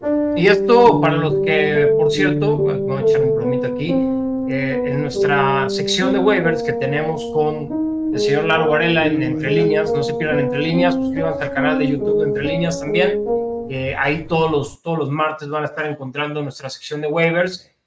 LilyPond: \new Staff \with { instrumentName = "tuba" } { \time 4/4 \tempo 4 = 140 d'4 g4 d4 g4 | a4 d4 g4 a4 | b4 c'2 b4 | g2 c'4 ais4~ |
ais2 dis'4 gis4 | ais4 dis4 gis4 ais4 | b4 c'4 cis'4 c'4 | gis4 cis'4 gis4 ais4 | }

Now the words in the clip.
y esto para los que, por cierto, voy a echar un bromito aquí, eh, en nuestra sección de waivers que tenemos con el señor Lalo Varela en Entre Líneas, no se pierdan Entre Líneas, suscríbanse al canal de YouTube de Entre Líneas también, eh, ahí todos los, todos los martes van a estar encontrando nuestra sección de waivers.